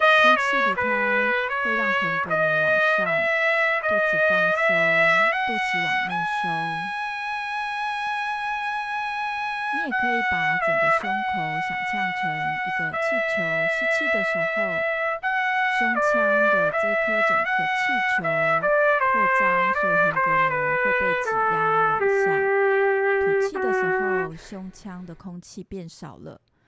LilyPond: \new Staff \with { instrumentName = "trumpet" } { \time 4/4 \tempo 4 = 79 dis''8 cis''8 b'4 cis''4 dis''4 | e''4 dis''4 e''4 fis''4 | gis''1~ | gis''4 fis''4 e''8 fis''4.~ |
fis''4 e''2. | fis''4 d''4 e''4 fis''4 | e''8 d''8 c''4 d''8 c''8 b'4 | a'4 g'2 fis'4 | }